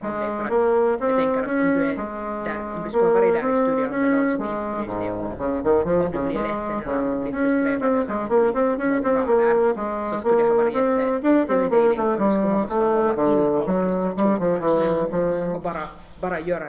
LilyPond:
\new Staff \with { instrumentName = "bassoon" } { \time 4/4 \tempo 4 = 123 gis4 ais4 c'4 cis'4 | gis2 ais4 c'4 | cis'4 gis4 gis,4 cis8 dis8 | f8 cis8 gis4 cis4 cis'4 |
c'8 gis8 ais8 c'8 cis'8 c'8 ais4 | gis4 ais4 c'4 d'8 c'8 | ais8 a8 g4 a4 d4 | fis4 g8 f8 e4 f4 | }